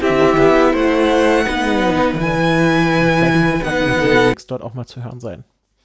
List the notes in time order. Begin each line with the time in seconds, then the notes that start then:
0.00 C4 E4 G4 E5
0.37 B3
0.71 A3 C5 F#5
1.44 B3 D#4 B4
2.15 E3 E4 G#5
3.63 B3 D#4 F#5
3.99 A4